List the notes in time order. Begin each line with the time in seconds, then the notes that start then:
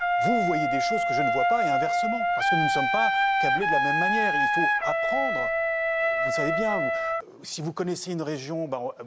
0.00 F5
2.39 G5
3.61 G#5
4.81 E5